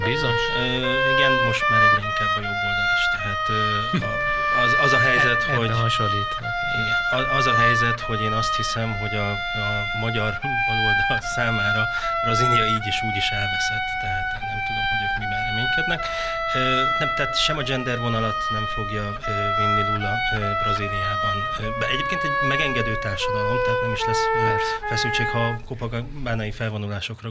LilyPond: \new Staff \with { instrumentName = "oboe" } { \time 4/4 \tempo 4 = 75 ais'4 c''4 d''8 dis''8 f''4 | dis''4 d''2 dis''4 | f''4 d''4 dis''4 f''4~ | f''4 g''4 f''4 e''4 |
fis''2 g''4 fis''4 | e''2 dis''2 | e''4 fis''8 e''8 dis''4 cis''4~ | cis''4 b'4 a'4 gis'4 | }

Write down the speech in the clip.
Bizony. Uh, igen, most már egyre inkább a jobb oldal is. Tehát uh, a, az, az a helyzet, e, hogy... hasonlítanak. Igen. Az, az a helyzet, hogy én azt hiszem, hogy a, a magyar baloldal számára Brazília így is úgy is elveszett. Tehát én nem tudom, hogy ők miben reménykednek. Uh, nem, tehát sem a gender vonalat nem fogja uh, vinni Lula uh, Brazíliában. Uh, egyébként egy megengedő társadalom, tehát nem is lesz uh, feszültség, ha Copacabana felvonulásokra